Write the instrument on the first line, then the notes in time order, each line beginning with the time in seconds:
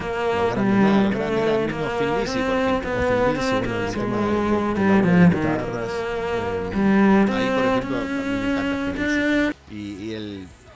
cello
0.00 A#3
0.55 G3
1.13 A3
1.70 A#3
2.26 C4
2.83 B3
3.35 C4
3.65 A#3
3.94 G#3
4.76 G3
5.03 F3
5.33 D#3
5.59 A#3
6.73 G3
7.27 C4
7.82 C#4
8.96 D4